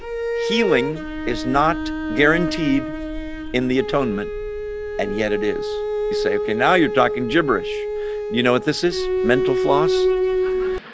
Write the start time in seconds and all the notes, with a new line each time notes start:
0.00 A#4
0.94 D#4
3.76 G#4
8.90 F#4